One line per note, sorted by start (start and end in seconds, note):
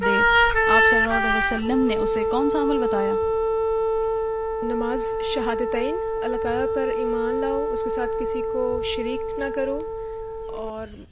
0.01 0.54 A#4
0.54 1.07 A4
1.09 1.61 G4
1.61 10.70 A4